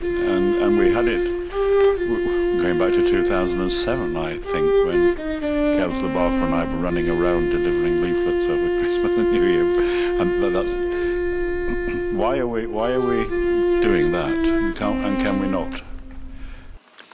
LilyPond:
\new Staff \with { instrumentName = "viola" } { \time 4/4 \tempo 4 = 122 f'2. g'4 | f'1~ | f'4 g'4 f'8 dis'8 d'4 | c'2 f'2~ |
f'1~ | f'1~ | f'2 g'4 f'4~ | f'4 e'4 c'2 | }